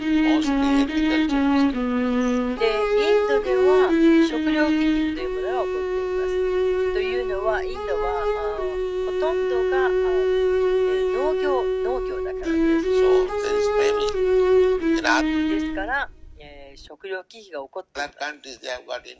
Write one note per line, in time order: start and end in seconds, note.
0.00 0.43 D#4
0.44 0.86 C#4
0.88 1.29 D#4
1.29 1.71 C#4
1.73 2.57 B3
2.57 3.43 G#4
3.45 3.88 F#4
3.88 4.29 E4
4.29 5.15 D#4
5.17 7.74 F#4
7.74 8.58 G#4
8.58 12.44 F#4
12.44 12.83 E4
12.83 13.26 F#4
13.28 14.14 G#4
14.14 14.78 F#4
14.81 15.02 E4
15.02 15.88 D#4